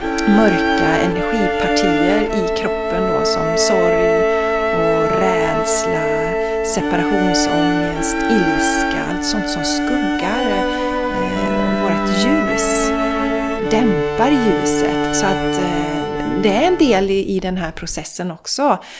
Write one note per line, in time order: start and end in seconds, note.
0.00 1.12 C#4
0.00 1.15 E4
0.00 10.18 A4
0.00 1.13 G5
1.12 2.25 D4
1.12 2.27 D4
1.12 2.29 F5
2.27 6.79 A3
2.27 6.79 C#4
2.27 6.81 E5
6.79 7.92 D4
6.79 7.93 D4
6.79 7.95 F#5
7.93 9.07 C#4
7.93 9.05 E4
7.93 9.08 G5
9.05 12.44 D4
9.05 10.19 D4
9.05 11.35 F#5
10.18 11.33 B3
10.18 12.45 B4
11.34 12.47 G3
11.34 13.61 E5
12.44 13.59 A3
12.44 13.58 C#4
12.44 17.00 A4
13.59 16.99 D3
13.59 17.03 D4
13.59 17.02 F#5